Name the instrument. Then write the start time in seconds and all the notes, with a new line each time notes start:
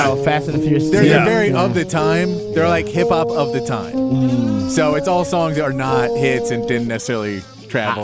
tuba
0.00 C#3
0.52 D#3
0.99 F3
1.46 F#3
1.97 G#3
2.95 A#3
3.92 C4
4.88 C#4
5.88 A#3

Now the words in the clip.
Oh, Fast and the Furious. They're, Yeah. they're very Yeah. of the time. They're like hip hop of the time. Mm. So it's all songs that are not hits and didn't necessarily travel.